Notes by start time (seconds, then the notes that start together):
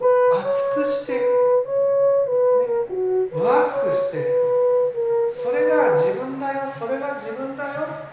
0.00 B4
0.42 C#5
1.07 B4
1.65 C#5
2.26 B4
2.66 A#4
2.89 F#4
3.31 B4
3.71 C#5
4.12 B4
4.93 A#4
5.35 B4